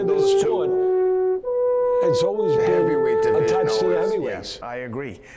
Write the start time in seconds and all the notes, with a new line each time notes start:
0.00 G4
0.45 F#4
1.43 B4
2.34 A4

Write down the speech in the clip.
of this those two. It's always The been heavyweight division attached to the heavyweights. Yeah, I agree.